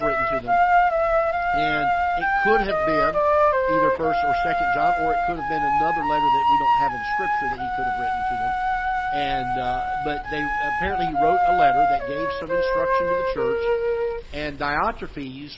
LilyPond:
\new Staff \with { instrumentName = "flute" } { \time 4/4 \tempo 4 = 135 e''4 f''4 e''4 f''4~ | f''4 g''4 dis''4 d''4 | c''4 f''2. | gis''4. ais''2 gis''8~ |
gis''4 fis''2.~ | fis''2. gis''4~ | gis''8 fis''8 f''2 cis''4 | c''2 ais'2 | }